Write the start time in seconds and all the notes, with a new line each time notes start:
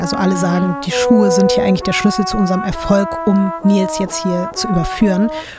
0.00 C#4
0.88 B3
1.80 F#4
2.71 E4
3.61 D#4
4.08 E4
4.55 F#4
4.99 D#4